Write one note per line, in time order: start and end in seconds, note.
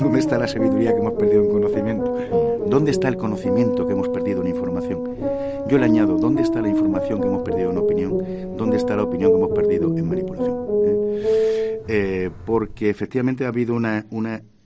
0.00 0.25 D#4
0.25 0.53 C#4
0.58 0.85 C4
0.85 1.14 A#3
1.15 1.72 G#3
1.73 1.98 C#4
1.98 2.27 B3
2.30 2.59 A#3
2.59 2.88 G#3
2.90 3.43 F#3
3.43 5.16 B3
5.21 5.77 C#4
5.77 6.34 D#4
6.35 6.62 E4
6.62 6.91 D#4
6.91 7.18 C#4
7.18 7.47 B3
7.49 7.74 A#3
7.74 8.03 G#3
8.09 8.64 F#3
8.64 9.20 B3
9.20 9.49 A3
9.50 9.78 G#3
9.78 10.07 E3
10.09 10.37 F#3
10.37 10.66 B3
10.66 11.23 G#3
11.23 11.80 A3